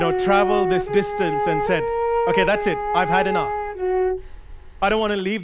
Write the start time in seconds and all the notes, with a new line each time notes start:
0.00 F#4
0.86 G#4
1.66 A#4
2.50 G#4
3.75 F#4